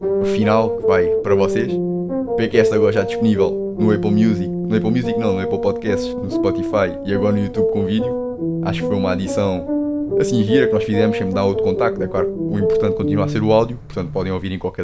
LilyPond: \new Staff \with { instrumentName = "tuba" } { \time 4/4 \tempo 4 = 143 g4 ais4 a4 g4 | f4 c'8 ais8 a4 ais4 | g4 f2. | ais2 b4 e'4 |
cis'4 b4 a4 b4 | e4 b4 cis'4 d'4 | g4 a4 ais4 b8 a8 | g8 fis8 g8 e8 a4 d4 | }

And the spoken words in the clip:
a final que vai para vocês. PQS agora já disponível no Apple Music, no Apple Music não, no Apple Podcasts, no Spotify e agora no YouTube com vídeo. Acho que foi uma adição assim gira que nós fizemos, sempre dá outro contacto. É claro que o importante continua a ser o áudio, portanto podem ouvir em qualquer